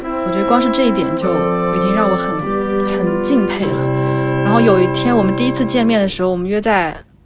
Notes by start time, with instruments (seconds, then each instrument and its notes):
0.00 horn C4, double bass C4, clarinet E4, oboe E5
1.20 double bass F3, clarinet A4, oboe D5
2.42 double bass G3, horn B3, clarinet G4
3.03 clarinet F4
3.59 double bass C3, horn G3, clarinet E4, oboe C5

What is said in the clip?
我觉得光是这一点就已经让我很很敬佩了。然后有一天我们第一次见面的时候，我们约在，